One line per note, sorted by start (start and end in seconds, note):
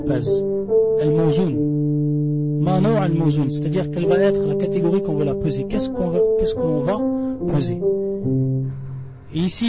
0.00 0.21 D3
0.25 0.67 G3
0.68 1.49 A3
1.49 4.01 D3
4.02 5.69 G3
5.72 5.93 C4
5.93 6.13 B3
6.13 6.55 A3
6.55 6.97 B3
6.97 7.38 C4
7.40 7.80 F3
7.80 8.22 G3
8.23 8.65 C3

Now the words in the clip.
pèse? Al-mawzoun. Mano al-mawzoun, c'est-à-dire quelle va être la catégorie qu'on veut la peser. Qu'est-ce qu'on qu'est-ce que l'on va poser et ici,